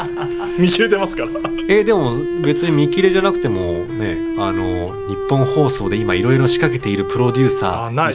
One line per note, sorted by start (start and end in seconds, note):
0.00 0.97 F4
0.98 1.94 E4
1.94 3.88 F4
3.88 4.85 E4
4.88 5.82 G4
5.82 6.78 F4
6.80 7.74 G4